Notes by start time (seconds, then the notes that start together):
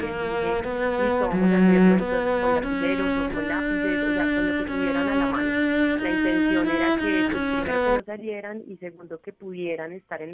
0.00 A#3
0.63 B3
1.32 F#3
1.99 B3
2.62 C#4
3.33 D4
4.68 C#4
5.34 D4
5.98 D#4
6.65 E4
6.98 D#4
7.33 C#4
7.66 B3